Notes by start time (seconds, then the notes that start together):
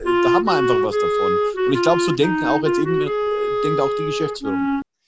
0.03 F4
0.44 F#4
0.89 G#4
1.54 F#4
1.73 F4
2.19 D#4
2.63 F4
2.84 F#4
3.05 G#4
4.40 C#4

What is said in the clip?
da haben wir einfach was davon. Und ich glaube, so denken auch jetzt eben, äh, denkt auch die Geschäftsführung